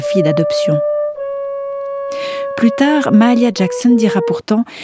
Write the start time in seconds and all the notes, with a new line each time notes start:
0.00 D5
1.15 C#5
3.55 B4
3.86 A#4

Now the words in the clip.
fille d'adoption. Plus tard, Mahalia Jackson dira pourtant